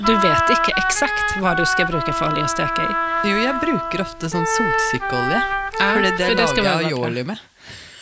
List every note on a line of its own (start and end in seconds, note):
0.02 0.71 E4
0.71 0.94 F#4
0.94 1.42 G#4
1.44 1.90 F#4
1.90 4.28 E4
4.31 4.99 A4
4.99 5.71 G4
5.72 6.20 A4
6.20 6.65 B4